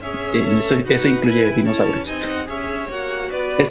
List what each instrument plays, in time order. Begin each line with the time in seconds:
0.00 cello C#4, viola G#4, violin C#5 E5
0.41 viola A4
0.82 cello D#4, viola F#4, violin B4 F#5
1.23 viola E4, cello E4, violin G#5
1.64 cello C#4, violin C#5 A5
2.05 cello C4, viola D#4, violin D#5 G#5
2.27 violin F#5
2.45 cello C#4, viola G#4, violin C#5 E5
2.89 cello A#3, viola F#4, violin F#5
3.29 cello B3, violin B4 D5